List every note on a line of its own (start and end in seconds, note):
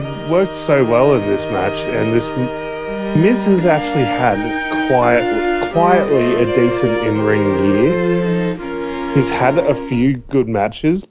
0.00 2.87 D#3
0.00 3.55 G4
0.00 6.09 A#4
0.00 3.57 D#5
2.87 3.58 G3
3.55 4.28 A#3
3.55 4.26 D4
3.55 4.31 F5
4.28 4.98 D#4
4.28 5.01 D#4
4.28 5.02 G5
4.98 5.70 D4
4.98 5.70 F4
4.98 5.73 F5
5.70 6.08 G3
5.70 6.06 G4
5.70 6.45 D#5
6.07 6.44 A3
6.07 7.14 F4
6.07 6.80 C5
6.44 7.15 A#3
6.44 7.13 D5
6.80 7.87 A#4
7.13 7.86 D#3
7.13 7.86 G4
7.13 8.56 C5
7.86 8.56 F3
7.86 8.22 F4
7.86 8.57 A4
8.23 8.58 D#4
8.56 9.99 A#3
8.56 10.02 C#4
8.56 10.00 F4
8.56 10.03 A#4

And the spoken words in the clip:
worked so well in this match. And this Miz has actually had quiet, quietly a decent in ring year. He's had a few good matches,